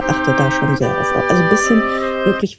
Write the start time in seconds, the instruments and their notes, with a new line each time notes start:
0.00 bassoon C4, clarinet D#4, oboe G4, flute C5
0.78 bassoon B3, clarinet G4, oboe D5, flute G5
1.61 bassoon C4, flute D#5
2.01 oboe C5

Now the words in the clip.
achtet da schon sehr auf. Also ein bisschen wirklich